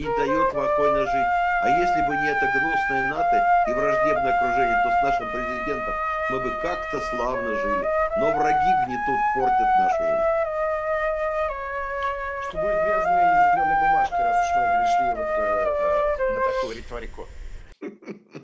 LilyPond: \new Staff \with { instrumentName = "flute" } { \time 4/4 \tempo 4 = 115 ais'8 c''8 d''4 f''2 | g''2 f''4 dis''4 | f''2 dis''2~ | dis''2 cis''4 dis''8 e''8 |
fis''4 gis''4 fis''4 e''4 | dis''2 cis''2 | dis''4 f''4 g''4 f''4~ | f''4 dis''4 d''4 c''4 | }